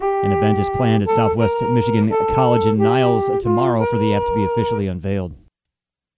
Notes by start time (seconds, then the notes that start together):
0.00 G4
1.04 A4
1.36 A#4
2.09 A4
2.76 G4
3.41 F4
3.77 A#4